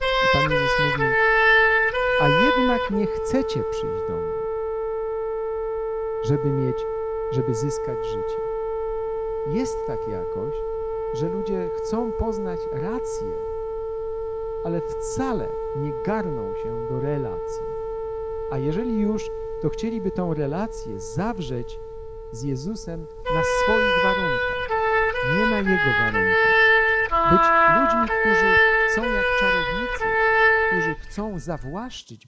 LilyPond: \new Staff \with { instrumentName = "oboe" } { \time 4/4 \tempo 4 = 62 c''8 b'8 a'4 b'4 a'4~ | a'1~ | a'1~ | a'1~ |
a'1~ | a'1 | b'4. a'8 b'8 gis'8 a'4 | e'4 a'4 b'4 a'4 | }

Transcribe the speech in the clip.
I Pan Jezus mówi: A jednak nie chcecie przyjść do mnie, żeby mieć, żeby zyskać życie. Jest tak jakoś, że ludzie chcą poznać rację, ale wcale nie garną się do relacji. A jeżeli już, to chcieliby tą relację zawrzeć z Jezusem na swoich warunkach, nie na Jego warunkach. Być ludźmi, którzy są jak czarownicy, którzy chcą zawłaszczyć